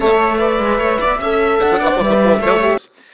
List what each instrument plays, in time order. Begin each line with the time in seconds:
0.00 cello A3, horn A4, viola C#5, flute E5
0.38 horn B4, viola D5
0.59 cello G#3
0.77 cello A3, viola C#5
1.00 cello B3, viola D5
1.19 cello C#4, horn A4, viola E5
1.59 cello D4, flute F#5
1.79 horn B4, viola D5
1.90 horn C5
1.99 cello G3, horn B4, flute E5
2.38 cello A3, horn A4, viola C#5
2.61 horn G4